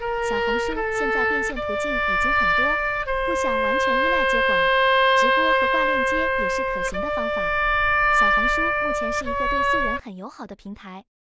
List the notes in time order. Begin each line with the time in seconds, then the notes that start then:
0.00 A#4
0.75 A4
1.55 D5
3.06 C5
6.93 D5
9.24 C#5